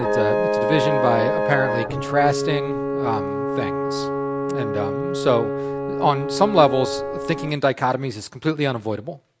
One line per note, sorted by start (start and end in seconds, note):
0.00 1.88 G#3
0.00 1.88 D#4
0.00 1.89 C5
0.00 1.89 G#5
1.88 6.56 C#3
1.88 7.51 C#4
1.88 7.51 G#4
1.88 7.51 F5
6.56 7.50 C#4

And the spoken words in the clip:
It's a, it's a division by apparently contrasting um, things. And um, so, on some levels, thinking in dichotomies is completely unavoidable.